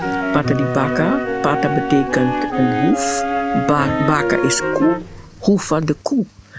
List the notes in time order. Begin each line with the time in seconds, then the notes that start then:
0.00 F#3 C#4 A#4 F#5
0.20 E5
0.42 B2 B3 F#4 D#5
0.86 B3
1.24 A#3 C#4 F#5
2.06 B3 D4 G#5
2.50 C4 D#4 G#4 F#5
2.91 C#4 F5
3.75 C4 D#4 A4 D#5
4.14 A#3 F4 A#4 C#5
4.57 D#3 F#4 C5
4.78 F3 F4 A4
4.89 D#4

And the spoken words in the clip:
Pata di baka, pata betekent een hoef. Ba- Baka is koe, hoef van de koe.